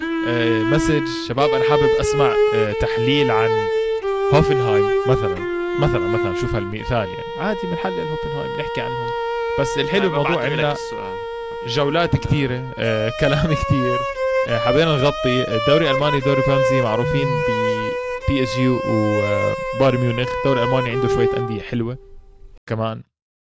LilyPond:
\new Staff \with { instrumentName = "violin" } { \time 4/4 \tempo 4 = 89 e'2 a'4 gis'4 | a'2 g'2 | f'2 ais'2~ | ais'1~ |
ais'2. dis''4 | cis''4 c''8 d''8 dis''4 d''8 c''16 b'16 | c''4 b'2 c''4~ | c''2 b'4 g'4 | }